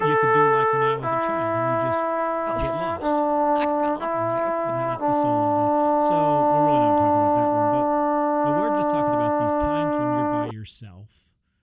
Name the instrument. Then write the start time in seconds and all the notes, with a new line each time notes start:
trombone
0.00 A4
1.02 E4
3.00 D4
4.00 E4
4.99 D4